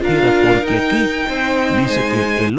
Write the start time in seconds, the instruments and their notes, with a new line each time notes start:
0.00 cello D4, viola F4, violin A#4 F5
0.62 viola D#4, cello D#4, violin G5
1.28 cello C4, violin C5
1.88 cello G#3, violin G#5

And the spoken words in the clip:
tierra, porque aquí dice que el